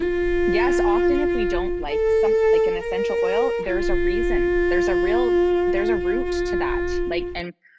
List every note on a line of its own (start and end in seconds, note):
0.00 1.85 F4
1.88 2.80 A4
2.80 3.66 A#4
3.66 7.36 F4